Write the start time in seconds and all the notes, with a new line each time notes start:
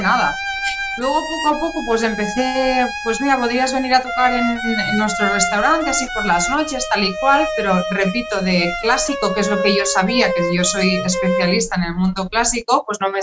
0.00 G5
1.01 A#5
1.52 G#5
4.06 F5
4.55 F#5
5.06 F5
5.56 D#5
5.81 F5
6.07 F#5
6.31 F5
6.57 D#5
8.58 F5
8.83 D#5
9.08 C#5
10.06 C5
10.60 D#5
11.11 C5